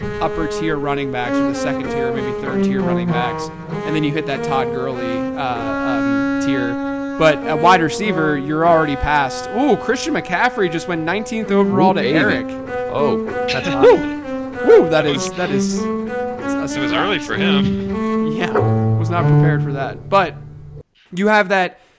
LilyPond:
\new Staff \with { instrumentName = "double bass" } { \time 4/4 \tempo 4 = 97 gis2 cis'8 c'8 ais8 gis8 | g8 f8 dis4 gis4 ais4 | c'4 cis'2. | ais4 fis4 b2~ |
b2~ b8 g4 c'8~ | c'8 b8 a8 b8 cis'8 d'8 c'8 b8~ | b8 fis8 g8 a8 b8 cis'8 d'4 | g4 a4 a,4 d4 | }